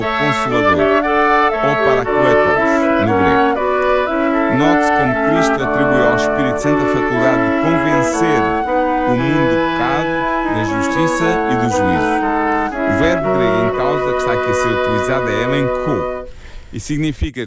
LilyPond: <<
  \new Staff \with { instrumentName = "flute" } { \time 4/4 \tempo 4 = 118 e''4 d''8 e''8 fis''4 e''4 | d''4 e''4 fis''4 d''4 | e''4 fis''4 e''4 d''4~ | d''2 e''2 |
fis''2 gis''2~ | gis''2 fis''2~ | fis''4 e''2 dis''4~ | dis''1 | }
  \new Staff \with { instrumentName = "oboe" } { \time 4/4 cis''4 d''8 cis''8 d''4 cis''4 | a'4. b'8 cis''4 b'4~ | b'8 a'2 g'8 fis'4~ | fis'4 a'2 gis'4 |
cis''4 b'2.~ | b'4 cis''2 b'4 | a'4 gis'4 ais'4 b'4~ | b'1 | }
  \new Staff \with { instrumentName = "clarinet" } { \time 4/4 a'4. g'8 a'4. g'8 | fis'4 e'4 cis'4 fis'4 | e'4 d'4 cis'4 a4~ | a4 fis'4 e'2~ |
e'4 dis'4 e'2~ | e'2. dis'4~ | dis'4 e'4 fis'2~ | fis'1 | }
  \new Staff \with { instrumentName = "bassoon" } { \time 4/4 a4 d'2 a4 | d4 cis'4 ais4 b4 | cis'4 d'4 a4 d4~ | d4 d'4 cis'4. b8 |
a4 b4 e2 | e'8 dis'8 cis'8 b8 a4 b8 a8 | gis4 cis'4 fis4 b4~ | b1 | }
>>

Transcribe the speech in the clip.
o Consolador, ou Paracletos, no grego. Note-se como Cristo atribui ao Espírito Santo a faculdade de convencer o mundo do pecado, da justiça e do juízo. O verbo grego em causa que está aqui a ser utilizado é elenco e significa